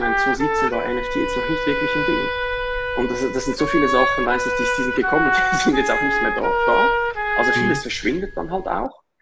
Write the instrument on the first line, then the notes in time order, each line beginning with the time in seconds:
oboe
0.00 G4
0.39 A4
0.70 B4
3.58 C#5
4.29 B4
5.00 F#4
5.71 G#4
6.42 A#4
7.15 G#4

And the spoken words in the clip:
2017 war NFT jetzt noch nicht wirklich ein Ding. Und das, das sind so viele Sachen, weiß ich, die, die sind gekommen, die sind jetzt auch nicht mehr da. da. Also vieles mhm. verschwindet dann halt auch.